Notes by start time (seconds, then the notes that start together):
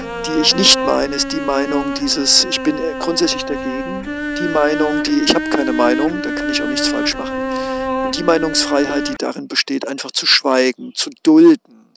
0.00 A#3
0.50 C4
0.99 C#4
2.01 C4
4.04 D4
5.08 D#4
6.10 D4
7.12 C4
8.14 D4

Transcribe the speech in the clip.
die ich nicht meine, ist die Meinung dieses, ich bin grundsätzlich dagegen, die Meinung, die ich habe keine Meinung, dann kann ich auch nichts falsch machen. Und die Meinungsfreiheit, die darin besteht, einfach zu schweigen, zu dulden.